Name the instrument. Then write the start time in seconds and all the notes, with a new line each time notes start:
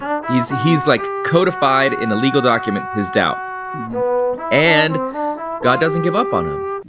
trombone
0.00 D4
0.22 E4
0.50 F#4
0.97 G4
1.46 F#4
3.92 B3
4.37 E4
4.65 D4
4.88 C4
5.12 D4
5.37 E4
5.63 F4
5.84 G4